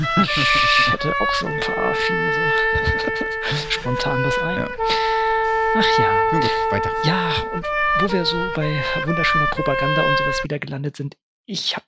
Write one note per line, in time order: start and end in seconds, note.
0.02 0.26 E5
0.26 0.98 D5
0.98 1.44 C#5
1.44 3.82 A4
3.84 4.77 B4
4.77 7.62 A4
7.62 8.08 D5
8.08 8.56 A#4
8.60 9.06 C5
9.06 9.54 D5
9.55 10.46 C5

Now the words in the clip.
Ich hätte auch so ein paar, fiel mir so spontan was ein. Ja. Ach ja. Nun gut, weiter. Ja, und wo wir so bei wunderschöner Propaganda und sowas wieder gelandet sind, ich habe